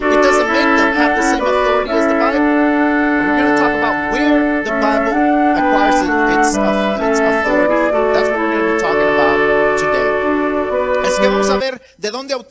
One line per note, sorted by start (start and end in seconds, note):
0.00 0.46 D4
0.00 0.45 F#4
0.00 1.38 A4
0.00 0.46 D5
0.46 0.94 C#4
0.46 0.92 E4
0.46 0.93 E5
0.94 1.15 D4
0.94 1.16 D4
0.94 1.39 F#5
1.15 1.38 C#4
1.15 1.38 E4
1.38 1.84 B3
1.38 1.87 F#4
1.38 1.84 B4
1.38 1.86 D5
1.84 2.31 C#4
1.84 2.33 E4
1.84 5.56 A4
1.84 2.31 E5
2.31 3.24 D4
2.31 4.64 D4
2.31 4.63 F#5
3.25 4.18 D3
4.18 4.64 D4
4.64 5.09 A3
4.64 5.13 C#4
4.64 5.11 E5
5.09 6.95 D4
5.09 5.57 D4
5.09 5.56 F#5
5.56 6.04 B3
5.56 6.03 B4
5.56 6.03 G5
6.03 6.51 A3
6.03 6.50 F#4
6.03 6.52 F#5
6.51 6.98 G3
6.51 6.99 B4
6.51 7.44 E5
6.95 7.43 A3
6.95 7.41 C#4
6.95 7.69 A4
7.43 7.89 B3
7.43 7.67 D4
7.43 8.37 D5
7.67 7.90 E4
7.67 7.92 G#4
7.91 8.84 A3
7.91 8.33 F#4
7.91 10.72 A4
8.33 8.80 E4
8.33 8.83 C#5
8.82 10.21 D3
8.82 11.15 F#4
8.82 11.61 D5
10.21 10.68 D4
10.69 11.15 B3
10.69 11.61 B4
11.16 11.61 G3
11.16 11.61 G4